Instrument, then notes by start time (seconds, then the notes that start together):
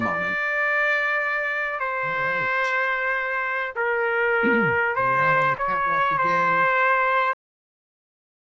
trumpet
0.00 D5
1.79 C5
3.75 A#4
4.95 C5
5.58 C#5
6.18 C5